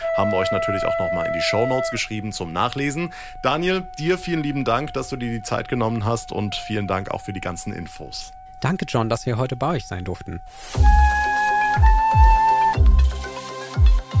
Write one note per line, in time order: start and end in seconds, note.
0.00 1.96 E5
1.96 10.79 F#5
10.79 11.78 G#5
11.81 12.73 A5